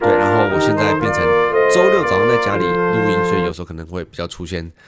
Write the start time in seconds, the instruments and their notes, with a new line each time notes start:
0.00 tuba A#3, trombone D4, horn F4, trumpet A#4
0.49 tuba D#3, trombone D#4, horn G4
0.76 horn A4, trumpet C5
0.99 tuba A#3, trombone F4, horn A#4, trumpet D5
1.49 tuba A3, horn C5, trumpet D#5
2.01 tuba A#3, horn A#4, trumpet D5
2.51 tuba F3, horn A4, trumpet C5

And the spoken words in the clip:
对，然后我现在变成周六早上在家里录音，所以有时候可能会比较出现